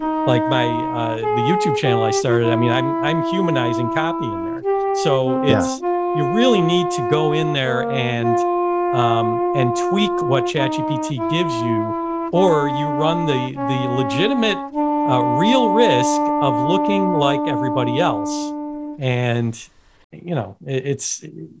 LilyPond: \new Staff \with { instrumentName = "saxophone" } { \time 4/4 \tempo 4 = 101 dis'2 gis'4 g'8. f'16 | e'2.~ e'8. g'16~ | g'8. c'4 f'2~ f'16~ | f'8. ais4 f'2~ f'16~ |
f'4.~ f'16 dis'4 e'4~ e'16~ | e'8. d'2 cis'4~ cis'16~ | cis'8. d'2.~ d'16~ | d'1 | }